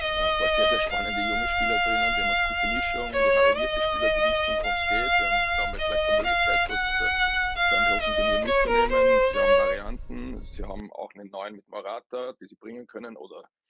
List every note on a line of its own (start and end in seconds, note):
0.00 0.89 D#5
0.90 3.12 F5
3.13 3.55 C#5
3.55 4.63 D#5
4.63 5.74 F5
5.78 6.22 D#5
6.23 6.68 F5
6.68 7.55 F#5
7.55 7.99 F5
7.99 8.44 D#5
8.46 8.66 C#5
8.66 8.88 A#4
8.89 9.33 C5
9.33 9.78 C#5